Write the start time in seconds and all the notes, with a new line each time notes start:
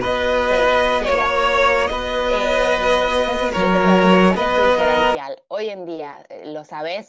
0.00 B3 F#4 B4 D#5
1.05 A#3 C#5
1.86 B3 B4 D#5
3.51 F#3 A#4 C#5
4.34 B3 B4 D#5
4.77 A#4